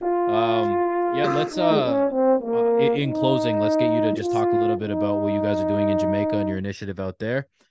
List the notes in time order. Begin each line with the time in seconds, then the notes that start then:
0.01 F4
1.51 D#4
1.83 C#4
2.10 C4
2.40 A#3
3.01 D#4
4.20 F4
4.80 D#4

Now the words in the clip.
um, yeah, let's uh, uh in closing, let's get you to just talk a little bit about what you guys are doing in Jamaica and your initiative out there.